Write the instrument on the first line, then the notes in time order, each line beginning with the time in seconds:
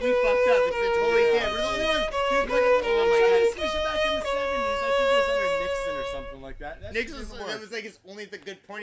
violin
0.00 B4
0.71 A#4
1.40 D#5
2.11 C#5
2.48 B4
2.82 A#4
3.57 D#5
4.24 C#5